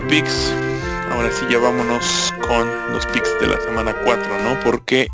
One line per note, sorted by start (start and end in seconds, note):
0.00 0.80 C3
0.00 0.78 E4
0.00 0.81 G4
0.00 2.37 C5
0.78 1.20 F3
0.78 3.93 F4
0.78 1.18 A4
1.18 1.58 G3
1.18 1.58 A#4
1.58 1.97 A3
1.58 2.39 C5
1.98 2.37 F3
2.37 3.16 A#3
2.37 4.75 A#4
2.37 3.94 D5
3.18 3.96 A3
3.93 4.75 G3
3.93 4.72 G4
3.93 4.73 D#5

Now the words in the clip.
picks, ahora sí ya vámonos con los picks de la semana 4, ¿no? Porque